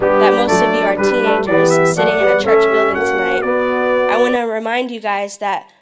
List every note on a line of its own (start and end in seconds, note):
0.00 0.46 G3
0.00 0.46 B3
0.00 1.45 D4
0.00 0.47 G4
0.46 0.98 F#3
0.46 0.94 A3
0.46 0.96 D5
0.97 1.22 G3
0.97 1.47 G3
0.97 1.45 B4
1.24 1.48 A3
1.46 1.96 E3
1.46 1.95 B3
1.46 1.95 G4
1.46 1.69 D5
1.69 1.93 E5
1.95 2.18 F#3
1.95 2.20 A3
1.95 2.43 D5
1.95 2.45 F#5
2.18 2.43 G3
2.18 2.44 B3
2.43 2.92 A3
2.43 3.41 C#4
2.43 2.67 A4
2.43 2.94 E5
2.68 2.89 G4
2.89 4.36 F#4
2.89 3.41 F#5
2.96 3.43 A#3
3.41 4.36 B3
3.41 4.36 D5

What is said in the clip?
that most of you are teenagers sitting in a church building tonight, I want to remind you guys that